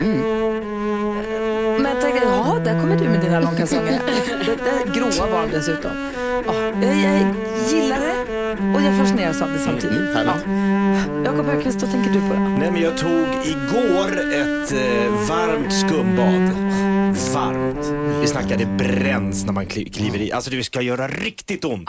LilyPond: \new Staff \with { instrumentName = "cello" } { \time 4/4 \tempo 4 = 98 a4 gis4 a4 b4 | e2 a8 b8 cis'8 b8 | cis'8 a8 d'8 cis'8 b8 a8 g4 | a4 b8 a8 g4 cis'4 |
d'4 g4 d4 g4~ | g4 c'4 cis'4 d'4 | gis4 a8 g8 fis4 g4 | c4 d4 g,2 | }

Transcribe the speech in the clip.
Mm. Men jag tänkte, ja, där kommer du med dina långkalsonger. det, det, gråa var de dessutom. Oh, jag, jag gillar det och jag fascineras av det samtidigt. Mm, mm, Jakob Öqvist, vad tänker du på då? Nej, men jag tog igår ett eh, varmt skumbad. Oh varmt. Oj, vi snackade bränns när man kliver i. Alltså det ska göra riktigt ont.